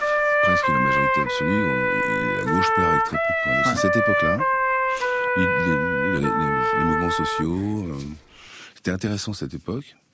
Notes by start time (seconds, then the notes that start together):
0.00 D5
0.62 C5
1.25 B4
2.46 A4
3.13 E5
3.76 D5
4.39 C5
5.00 B4
6.22 A4